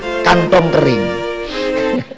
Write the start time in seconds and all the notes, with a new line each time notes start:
0.00 A3 F4 C5 F5
0.24 D#5
0.48 A#3 A#4 D5
1.49 C4 D#4 G#4 C5
1.73 A4